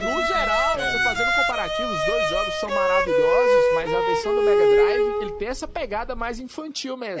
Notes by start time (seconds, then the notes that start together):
0.00 E5
0.78 F#5
1.15 F5
1.52 D#5
2.68 C#5
3.06 B4
3.85 A#4
4.23 G#4